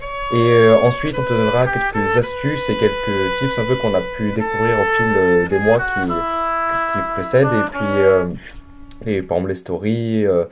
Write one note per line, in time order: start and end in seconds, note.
0.00 1.10 C#5
1.12 1.65 B4
1.65 1.92 G4
1.93 2.20 A4
2.21 4.39 B4
4.39 5.49 A4
5.50 5.77 G#4
5.77 6.05 F#4
6.08 7.41 E4
7.41 7.69 D4
7.72 8.27 C#4